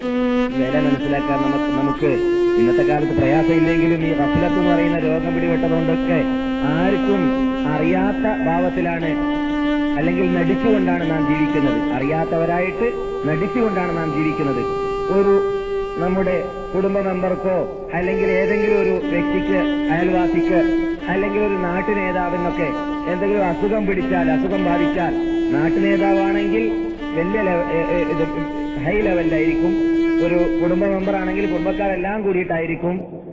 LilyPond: \new Staff \with { instrumentName = "viola" } { \time 4/4 \tempo 4 = 60 b8 c'8 d'4 f'4 e'4 | d'4 c'2.~ | c'4 d'4 c'4 d'4 | g'1~ |
g'2 a'4 d'4 | e'4 d'2. | c'8 d'8 e'2 d'4~ | d'4 e'2 dis'4 | }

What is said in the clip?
വില മനസ്സിലാക്കാൻ നമുക്ക് നമുക്ക് ഇന്നത്തെ കാലത്ത് പ്രയാസമില്ലെങ്കിലും ഈ ഗഫലത്ത് എന്ന് പറയുന്ന രോഗം പിടിപെട്ടതുകൊണ്ടൊക്കെ ആർക്കും അറിയാത്ത ഭാവത്തിലാണ് അല്ലെങ്കിൽ നടിച്ചുകൊണ്ടാണ് നാം ജീവിക്കുന്നത്. അറിയാത്തവരായിട്ട് നടിച്ചുകൊണ്ടാണ് നാം ജീവിക്കുന്നത്. ഒരു നമ്മുടെ കുടുംബ മെമ്പർക്കോ അല്ലെങ്കിൽ ഏതെങ്കിലും ഒരു വ്യക്തിക്ക് അയൽവാസിക്ക് അല്ലെങ്കിൽ ഒരു നാട്ടു നേതാവിനൊക്കെ എന്തെങ്കിലും അസുഖം പിടിച്ചാൽ അസുഖം ബാധിച്ചാൽ നാട്ടു നേതാവാണെങ്കിൽ വലിയ ഹൈ ലെവലിലായിരിക്കും ഒരു കുടുംബ മെമ്പർ ആണെങ്കിൽ കുടുംബക്കാരെല്ലാം കൂടിയിട്ടായിരിക്കും.